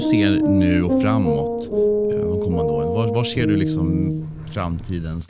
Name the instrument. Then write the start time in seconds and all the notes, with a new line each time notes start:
tuba
0.00 D#4
0.41 D4
0.87 C4
1.24 A#3
1.70 G#3
2.52 A#3
3.35 D#3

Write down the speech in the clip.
ser nu och framåt eh, de kommande åren, var, var ser du liksom framtidens